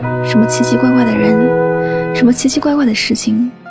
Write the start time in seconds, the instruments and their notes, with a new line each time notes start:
0.00 tuba B2, trombone D#4, horn F#4, trumpet B4
1.14 tuba E3, trombone B3, horn G#4